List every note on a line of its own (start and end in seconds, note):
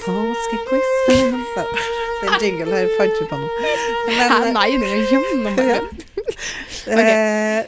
0.00 0.66 A#4
0.66 1.31 C5
1.31 2.63 A#4
2.64 3.28 A4
3.28 4.57 A#4
4.57 5.56 C5
5.58 5.91 A#4